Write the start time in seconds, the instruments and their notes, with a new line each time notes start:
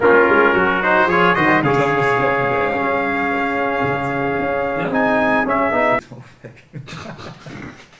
0.00 tuba A#3, trombone C#4, trumpet F4 A#4
0.29 tuba G#3
0.53 tuba F#3, trumpet F#4
0.82 trombone D#4, trumpet C5
1.06 tuba F3, trombone F4, trumpet G#4 C#5
1.34 tuba D#3, trombone F#4, trumpet C5 D#5
1.61 tuba C#3, trombone G#4, trumpet C#5 F5
2.18 tuba C#4
2.72 trombone C#4, trumpet G#4
3.83 tuba C#3
4.38 tuba C#4
4.89 tuba C4, trombone D#4, trumpet G#5
5.45 trombone C#4, tuba C#4, trumpet E5
5.71 tuba B3, trombone D#4